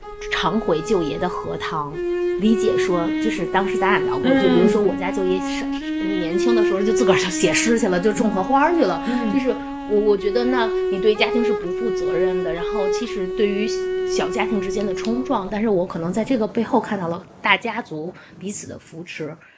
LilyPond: \new Staff \with { instrumentName = "viola" } { \time 4/4 \tempo 4 = 124 gis'1 | f'4 fis'4 dis'4 fis'4~ | fis'4 gis'4 cis'2 | dis'4 f'4 fis'4 dis'4 |
cis'1~ | cis'4 fis'2 gis'4 | fis'2 gis'4 fis'4~ | fis'1 | }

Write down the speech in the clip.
常回舅爷的荷塘。理解说，就是当时咱俩聊过，就比如说我家舅爷上年轻的时候就自个儿就写诗去了，就种荷花去了。就是我我觉得那你对家庭是不负责任的。然后其实对于小家庭之间的冲撞，但是我可能在这个背后看到了大家族彼此的扶持。